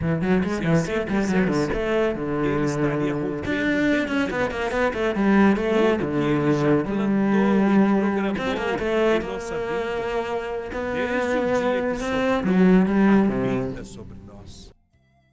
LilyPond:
\new Staff \with { instrumentName = "cello" } { \time 4/4 \tempo 4 = 140 e8 fis8 gis8 e8 a8 g8 fis8 d8 | a4 d2. | d'4. cis'8 b8 ais8 b8 a8 | g4 a4 d2 |
g2.~ g8 c'8 | ais8 a4 ais2~ ais8~ | ais4 b2. | c'4 fis4 g4 c4 | }